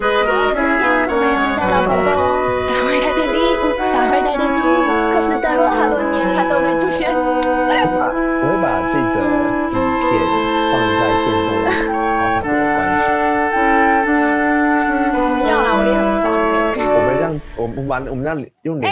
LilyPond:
<<
  \new Staff \with { instrumentName = "flute" } { \time 4/4 \tempo 4 = 111 dis''4 e''4 fis''4. e''8 | dis''2 b'4 fis''4 | gis''4 fis''2 gis''4~ | gis''4 fis''2 gis''4~ |
gis''2 a''2~ | a''2 g''4 fis''4~ | fis''4 g''4 fis''2~ | fis''4 e''2 d''4 | }
  \new Staff \with { instrumentName = "oboe" } { \time 4/4 b'8 ais'8 gis'4 cis''4 b'8 ais'8 | b'1 | cis''2 b'2~ | b'1~ |
b'2 c''2~ | c''2 cis''4 a'4~ | a'1 | b'2 cis''4 a'4 | }
  \new Staff \with { instrumentName = "clarinet" } { \time 4/4 gis'8 fis'8 e'8 dis'8 cis'4 fis'4~ | fis'2 gis'4 fis'4 | e'2 dis'4 e'4~ | e'4 dis'2 e'4~ |
e'1~ | e'2. d'4~ | d'4 e'4 d'2~ | d'4 e'2 fis'4 | }
  \new Staff \with { instrumentName = "bassoon" } { \time 4/4 gis4 cis'8 b8 ais8 gis8 fis4 | b2 e'4 dis'4 | cis'8 b8 a4 b8 a8 gis8 fis8 | e4 b2 e'4~ |
e'4 d'4 c'8 b8 a4~ | a2. d4 | d'4 cis'4 d'4. cis'8 | b8 a8 g4 a4 d4 | }
>>